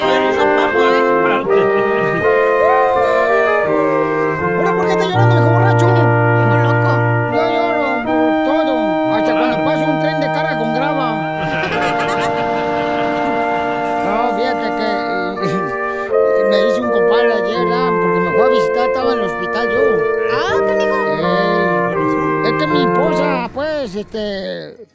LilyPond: <<
  \new Staff \with { instrumentName = "trumpet" } { \time 4/4 \tempo 4 = 82 c''2 dis''2 | d''4 c''2 ais'4~ | ais'2 f''4 g''4~ | g''1 |
f''1~ | f''4 d''4 dis''4 d''4 | c''2 d''2 | dis''4 d''4 c''2 | }
  \new Staff \with { instrumentName = "horn" } { \time 4/4 g'4 f'4 ais'4 c''4~ | c''8 ais'4. a'4 f'4~ | f'2 ais'2~ | ais'1~ |
ais'1~ | ais'2 c''4 ais'4 | a'4 c''4 ais'2~ | ais'2. a'4 | }
  \new Staff \with { instrumentName = "trombone" } { \time 4/4 dis'8 d'8 c'4 g'4 f'4~ | f'8 g'16 gis'16 g'4 f'8 dis'8 d'4~ | d'2. dis'4~ | dis'1 |
d'1~ | d'4 g'4 f'2~ | f'1 | dis'4 f'4 g'4 f'8 dis'8 | }
  \new Staff \with { instrumentName = "tuba" } { \time 4/4 c'8 ais8 a4 g4 a4 | ais4 dis4 f4 ais,4~ | ais,2 ais4 dis'4~ | dis'4 dis2. |
ais1~ | ais2 a4 ais4 | f4 a4 ais4 a4 | g4 f4 dis4 f4 | }
>>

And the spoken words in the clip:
voy a dar un sopapo, ¿eh? Ahora, ¿por qué estás llorando, viejo borracho? Viejo loco. Yo lloro por todo. Hasta cuando paso un tren de carga con grava. No, fíjate que me hizo un compadre ayer, ah, porque me fue a visitar, estaba en el hospital yo. Ah, canijo. Ey. ¿Qué le pasó? Es que mi esposa, pues, este,